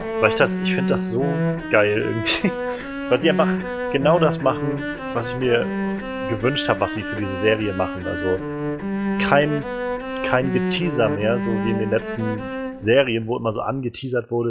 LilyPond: \new Staff \with { instrumentName = "cello" } { \time 4/4 \tempo 4 = 150 a4 fis2 e4 | dis'4 e'4 b4 cis'4 | fis4 b4 e4 d4 | d'8 c'8 b8 a8 g4 c'4 |
d'4 dis'8 d'8 c'4 cis'4 | d'4 d4 g4. a8 | b4 c'4 fis4 d4 | g2 a8 b8 c'4 | }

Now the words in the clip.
weil ich das, ich finde das so geil irgendwie. weil sie einfach genau das machen, was ich mir gewünscht habe, was sie für diese Serie machen. Also kein, kein Geteaser mehr, so wie in den letzten Serien, wo immer so angeteasert wurde.